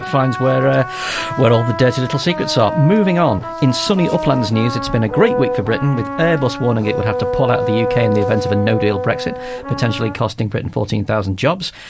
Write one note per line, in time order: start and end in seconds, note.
0.00 1.12 F#4
1.13 2.26 E4
2.27 3.41 D#4
3.41 3.95 E4
3.95 4.51 D#4
4.51 5.08 C#4
5.09 5.66 B3
5.67 6.80 C#4
6.81 9.62 B3
9.62 10.18 C#4